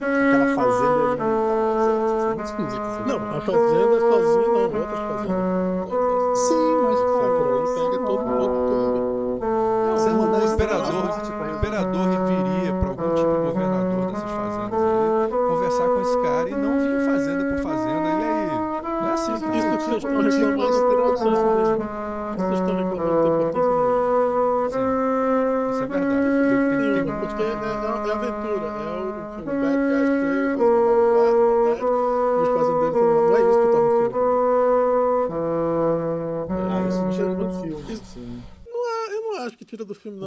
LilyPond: \new Staff \with { instrumentName = "bassoon" } { \time 4/4 \tempo 4 = 51 cis'8 b8 a4 gis4 ais4 | gis8 fis8 b2 b,4 | a4 gis4 fis4 e8 fis8 | gis8 a8 b4 cis'4 dis'4 |
e'8 dis'8 cis'8 b8 a8 gis8 fis8 e8 | b4 c'4 cis'4 gis4~ | gis4 cis'4 ais4 b4 | ais4 b4 e4 fis4 | }